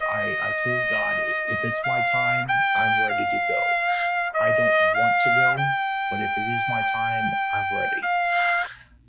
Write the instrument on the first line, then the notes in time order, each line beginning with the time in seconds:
trumpet
0.00 D#5
1.82 F5
2.47 G5
3.09 F5
4.33 D#5
4.94 F5
5.57 G5
8.02 F5